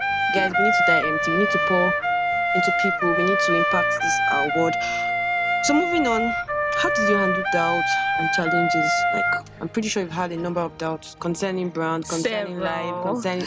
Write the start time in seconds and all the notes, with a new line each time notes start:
0.00 G5
0.53 F5
1.01 D5
2.02 F5
2.99 D5
3.99 G5
4.48 F5
6.47 D5
7.44 G5
8.44 F5